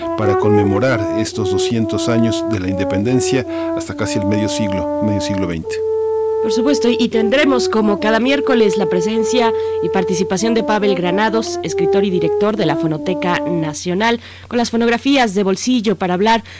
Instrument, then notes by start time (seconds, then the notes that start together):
horn
0.00 E4
0.21 F#4
0.41 G#4
0.62 F#4
0.87 E4
1.32 F#4
1.73 E4
2.61 C#4
3.02 F#4
3.43 E4
3.88 D4
5.63 A4
7.11 G4
7.34 F#4
7.76 E4
7.98 D4
8.22 A4
10.37 E4
10.56 D4
10.78 C4
11.01 D4
11.23 E4
11.43 F4
11.65 G4
12.08 G#4
12.52 E4
12.94 D4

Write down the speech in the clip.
para conmemorar estos 200 años de la independencia hasta casi el medio siglo, medio siglo XX. Por supuesto, y tendremos como cada miércoles la presencia y participación de Pavel Granados, escritor y director de la Fonoteca Nacional, con las fonografías de bolsillo para hablar